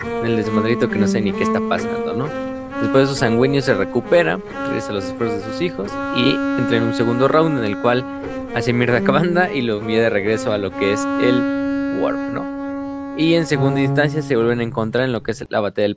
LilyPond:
\new Staff \with { instrumentName = "double bass" } { \time 4/4 \tempo 4 = 133 ais4 a4 g4 a4 | ais4 c'4 cis'4 ais4 | c'4 gis4 cis'4 c'8 ais8 | c'4 cis'2.~ |
cis'2~ cis'16 c'8 ais8 gis8 g16~ | g8. gis4 ais4 c'4 cis'16~ | cis'1~ | cis'2 cis2 | }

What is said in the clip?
en el desmadrito que no sé ni qué está pasando, ¿no? Después de eso, Sanguíneo se recupera, gracias a los esfuerzos de sus hijos, y entra en un segundo round en el cual hace mierda a Cabanda y lo envía de regreso a lo que es el Warp, ¿no? Y en segunda instancia se vuelven a encontrar en lo que es la batalla del